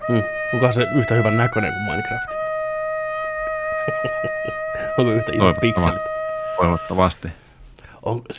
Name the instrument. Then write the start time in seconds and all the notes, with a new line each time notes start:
trumpet
0.00 D#5
0.76 E5
1.52 F#5
2.27 D#5